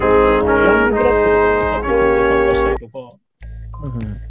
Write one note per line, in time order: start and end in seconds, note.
0.00 1.85 G#3
0.00 0.44 C4
0.00 0.90 D#4
0.00 0.45 G#4
0.44 0.90 C#4
0.44 0.93 A#4
0.91 1.82 D#4
0.91 1.85 G#4
0.91 1.82 C5
1.82 2.77 A#3
1.82 2.74 C#4
1.82 2.77 G4
1.82 2.74 C#5